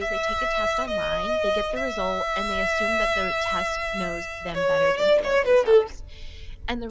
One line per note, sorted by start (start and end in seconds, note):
0.00 0.87 E5
0.87 1.76 D#5
1.76 4.53 E5
4.54 4.97 C#5
4.97 5.19 D5
5.23 5.45 C#5
5.45 5.65 B4
5.65 5.87 A4